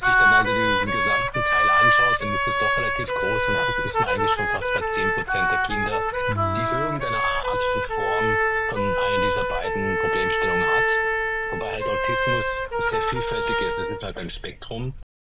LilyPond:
\new Staff \with { instrumentName = "oboe" } { \time 4/4 \tempo 4 = 137 fis'4 b'4 cis''4 d''4~ | d''4 cis''2 b'4~ | b'4 a'16 b'16 a'8 gis'8 b'8 a'4 | fis'4 gis'8 a'8 b'8 e'4. |
cis''4 b'4 a'2 | b'2 a'2~ | a'2. c''4~ | c''4 ais'8 a'8 ais'2 | }